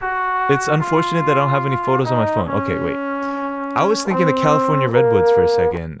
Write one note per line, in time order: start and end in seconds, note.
0.01 0.80 F#4
0.80 2.03 F4
2.04 2.45 D#4
2.45 4.09 C#4
4.11 4.91 C4
4.91 5.73 A#3